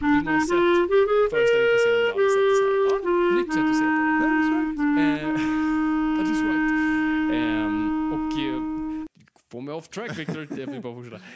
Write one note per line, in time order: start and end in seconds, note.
0.01 0.23 D4
0.24 0.45 D#4
0.47 0.88 F4
0.88 1.06 G4
1.06 1.28 G#4
1.31 2.14 A#4
2.14 3.01 G4
3.02 3.45 F4
3.45 4.74 D#4
4.74 5.17 D4
5.20 9.07 D#4